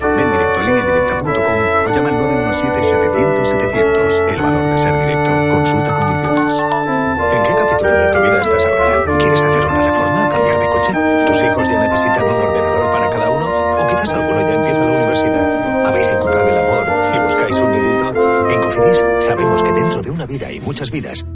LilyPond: <<
  \new Staff \with { instrumentName = "trumpet" } { \time 4/4 \tempo 4 = 96 d''2 e''4 fis''4~ | fis''4 e''2 fis''4~ | fis''2~ fis''8 a''4.~ | a''8 g''8 f''8 e''4 d''4 a''8~ |
a''8 ais''4 g''4 a''4 ais''8~ | ais''2 gis''8 g''4.~ | g''2 f''2 | dis''4 f''8 dis''8 d''4 c''4 | }
  \new Staff \with { instrumentName = "horn" } { \time 4/4 a'4 b'4 a'2 | b'2 a'2~ | a'2.~ a'8 d''8~ | d''4. cis''4 a'4 d''8~ |
d''4. ais'4 dis''4.~ | dis''4. d''4 ais'4.~ | ais'4 c''2 ais'8 gis'8 | g'4 f'2. | }
  \new Staff \with { instrumentName = "trombone" } { \time 4/4 fis'2 e'4 d'4~ | d'2 cis'4 d'4~ | d'2. e'8 f'8~ | f'8 ais'8 g'8 e'8 f'16 g'16 f'4.~ |
f'4. dis'4. f'8 g'8~ | g'8 f'8 dis'8 f'4 dis'4.~ | dis'2. d'4 | dis'4 c'4 ais4 a4 | }
  \new Staff \with { instrumentName = "tuba" } { \time 4/4 d'8 cis'8 b4 cis'4 d'8 cis'8 | b8 a8 g4 a4 d4~ | d2 d'4 c'8 ais8 | a8 g4 a4 d4 d'8~ |
d'8 ais4 dis'8 d'8 c'4 ais8~ | ais2~ ais8 dis4 dis'8~ | dis'8 d'8 c'8 ais8 gis4 ais4 | c'4 a4 ais4 f4 | }
>>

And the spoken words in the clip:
Ven directo a lineadirecta.com o llama al 917-700-700. El valor de ser directo. Consulta condiciones. ¿En qué capítulo de tu vida estás ahora? ¿Quieres hacer una reforma o cambiar de coche? ¿Tus hijos ya necesitan un ordenador para cada uno? ¿O quizás alguno ya empieza la universidad? ¿Habéis encontrado el amor y buscáis un nidito? En Cofidis sabemos que dentro de una vida hay muchas vidas